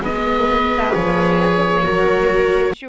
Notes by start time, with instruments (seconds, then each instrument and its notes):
0.00 double bass G#3, viola B3 B4, oboe D#5
0.91 double bass F3, viola G#4, oboe C#5
1.82 double bass F#3, viola F#4 A#4